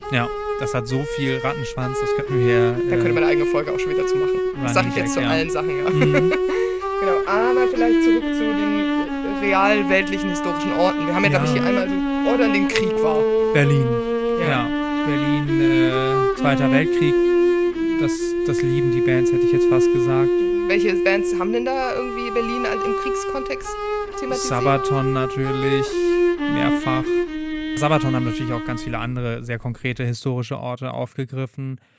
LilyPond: \new Staff \with { instrumentName = "viola" } { \time 4/4 \tempo 4 = 66 gis'4 ais'4 gis'8 fis'8 f'4 | fis'4 cis'4 fis'4. g'8 | fis'8 e'8 d'4 cis'4 d'4~ | d'8 b8 cis'4 a4 ais4 |
d'4 e'8 g'8 c'8 f'4 e'8 | f'1 | g'2 gis'8 g'4. | gis'8 f'8 d'8 dis'16 f'16 dis'2 | }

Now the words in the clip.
Ja, das hat so viel Rattenschwanz, das könnten wir. Da könnte äh, man eine eigene Folge auch schon wieder zu machen. Running Das sage ich jetzt Gag, zu ja. allen Sachen, ja. Mhm. Genau, aber vielleicht zurück zu den äh, real weltlichen historischen Orten. Wir haben ja, glaube ich, Ja. hier einmal so Orte, an denen Krieg war. Berlin. Ja. Ja, Berlin, äh, Zweiter Weltkrieg. Das, das lieben die Bands, hätte ich jetzt fast gesagt. Ja. Welche Bands haben denn da irgendwie Berlin im Kriegskontext thematisiert? Sabaton natürlich, mehrfach. Sabaton haben natürlich auch ganz viele andere sehr konkrete historische Orte aufgegriffen,